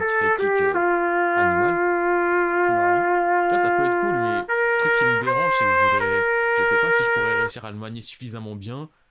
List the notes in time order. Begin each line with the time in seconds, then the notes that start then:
0.00 A4
0.39 G4
0.74 F4
4.48 A#4
5.26 C5
6.00 A#4